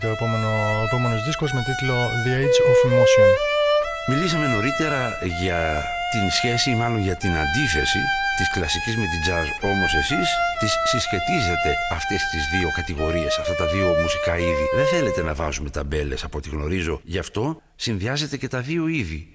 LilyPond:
\new Staff \with { instrumentName = "violin" } { \time 4/4 \tempo 4 = 125 e''2. fis''4~ | fis''4 b'4 c''4 d''4 | e''2. f''4~ | f''2. g''4~ |
g''2 gis''2 | g''4 f''4 e''4 f''4~ | f''4 g''2 dis''4 | d''2 c''2 | }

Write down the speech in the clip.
το επόμενο, επόμενος δίσκος με τίτλο The Age of Emotion. Μιλήσαμε νωρίτερα για την σχέση, μάλλον για την αντίθεση της κλασικής με την jazz, όμως εσείς τις συσχετίζετε αυτές τις δύο κατηγορίες, αυτά τα δύο μουσικά είδη. Δεν θέλετε να βάζουμε ταμπέλες από ό,τι γνωρίζω, γι' αυτό συνδυάζετε και τα δύο είδη,